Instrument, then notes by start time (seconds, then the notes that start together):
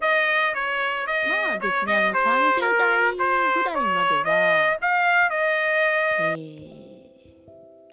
trumpet
0.01 D#5
0.54 C#5
1.06 D#5
1.60 C#5
1.86 D#5
2.13 C5
2.61 A#4
3.18 C5
3.74 C#5
4.24 D#5
4.81 F5
5.30 D#5